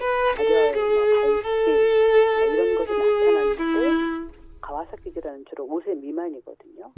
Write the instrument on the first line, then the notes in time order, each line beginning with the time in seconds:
violin
0.00 B4
0.37 A4
0.73 G#4
1.43 A4
2.85 G#4
3.57 E4